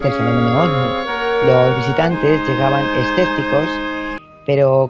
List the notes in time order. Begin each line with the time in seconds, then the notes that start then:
0.00 C#4 G#4 C#5 F5
0.54 C4
1.04 A#3 A#4 F#5
2.09 G#3 D#4 C5 G#5